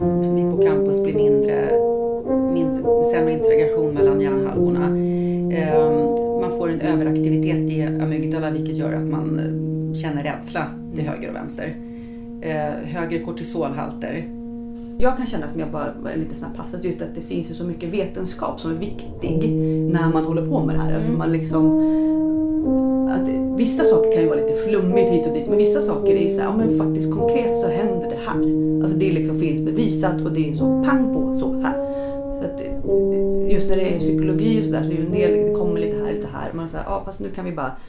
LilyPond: \new Staff \with { instrumentName = "tuba" } { \time 4/4 \tempo 4 = 53 f8 g8 gis8 ais8 c'8 ais8 a8 g8 | f4 ais4 dis2~ | dis4 ais2.~ | ais1~ |
ais4 dis2 dis'4 | c'4 a4 ais8 gis8 g8 dis8 | ais4 dis2 c'4 | cis'4 g4 dis4 gis4 | }